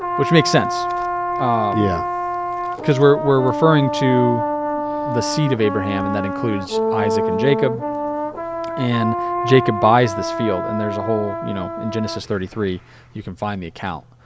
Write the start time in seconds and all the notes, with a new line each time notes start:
0.00 F4
2.80 D#4
3.35 D4
5.58 C#4
6.68 A3
7.78 D4
8.35 E4
8.90 F4
10.01 E4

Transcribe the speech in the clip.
which makes sense Um, Yeah. because we're we're referring to the seed of Abraham, and that includes Isaac and Jacob. And Jacob buys this field, and there's a whole, you know, in Genesis 33, you can find the account